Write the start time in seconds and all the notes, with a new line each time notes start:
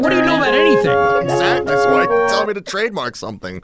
0.00 C4 D#4 D#5 G#5
0.42 G#3 G#4 C5
0.82 C#4 C#5 F5
1.22 C#3 F4 G#4 C#5
1.64 C#4 G#4 C#5 F5
1.86 C4
2.05 A#3 A#4 G5